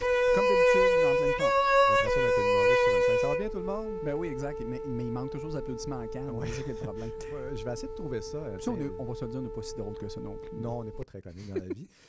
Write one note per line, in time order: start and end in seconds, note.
0.01 1.38 B4
1.38 2.06 C#5
2.06 3.42 B4
3.42 11.01 A4